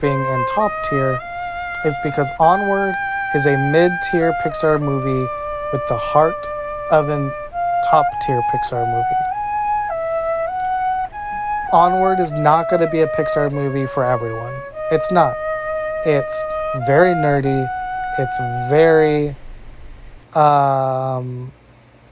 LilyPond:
\new Staff \with { instrumentName = "flute" } { \time 4/4 \tempo 4 = 100 c''4 dis''4 f''2 | g''2. f''8 dis''8 | d''1~ | d''8 f''4 gis''4 fis''4 gis''8~ |
gis''8 e''4 fis''4 gis''4 fis''8~ | fis''8 e''4 dis''4 cis''4.~ | cis''8 dis''2.~ dis''8 | f''4 fis''2. | }